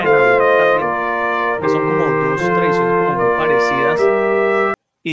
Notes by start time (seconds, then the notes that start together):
0.00 A3 F4 C5 F5
0.39 D#5
0.80 A#3 A#4 D5
1.58 D#3 G4 C5
2.38 F3 F4 A4
3.14 A#3 A#4 D5
3.96 G3 G4 E5